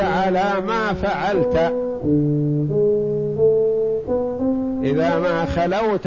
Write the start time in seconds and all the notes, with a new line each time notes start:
0.00 F#3
1.33 B3
2.02 D3
2.68 G#3
3.36 A3
4.07 B3
4.38 C4
5.04 C#4